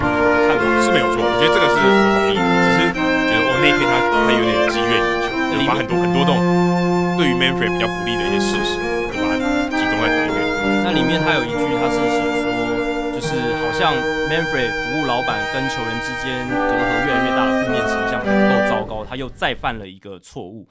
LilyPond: <<
  \new Staff \with { instrumentName = "violin" } { \time 4/4 \tempo 4 = 102 ais'4 c''4 d''4 e''4 | f''4 g''4 f''4 dis''8 d''8 | g''2 a''2~ | a''4 gis''2~ gis''8 g''8 |
f''8 g''4 f''4 g''4 f''8~ | f''2~ f''8 g''4.~ | g''1~ | g''8 f''8 dis''2 d''4 | }
  \new Staff \with { instrumentName = "oboe" } { \time 4/4 f'2 ais'2 | a'4 c''4. ais'4 c''8 | d''4 c''2.~ | c''1~ |
c''8 g'8 gis'8 ais'2~ ais'8~ | ais'1~ | ais'1 | g'2 fis'4 g'4 | }
  \new Staff \with { instrumentName = "saxophone" } { \time 4/4 d'4 f'2 g'4 | c'4 dis'4 f'2~ | f'4 e'4 f'2~ | f'2.~ f'8 dis'8 |
d'8 dis'4. d'8 dis'4 d'8~ | d'2~ d'8 dis'4.~ | dis'1 | d'4 c'4 a4 b4 | }
  \new Staff \with { instrumentName = "double bass" } { \time 4/4 ais4 a4 ais4 g4 | f4 c'4 d'4 a4 | ais4 c'4 f2~ | f2 g8 gis8 ais8 c'8~ |
c'4 ais8 gis8 g8 f8 dis8 ais8~ | ais2~ ais8 dis4.~ | dis2 dis'2 | b4 c'2 g4 | }
>>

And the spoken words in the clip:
我的看法是，是没有错，我觉得这个是我同意的，只是觉得哦那篇他他有点积怨已久，就把很多很多这种 对于 Manfred 比较不利的一些事实，就把它。集中在同一篇里面。那里面他有一句，他是写说，就是好像 Manfred 服务老板跟球员之间隔阂越来越大的负面形象还不够糟糕，他又再犯了一个错误。